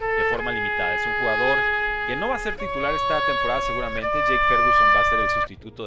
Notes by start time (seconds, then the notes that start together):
0.00 A4
0.38 G#4
2.58 C#5
4.01 D5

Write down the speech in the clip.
de forma limitada. Es un jugador que no va a ser titular esta temporada seguramente. Jake Ferguson va a ser el sustituto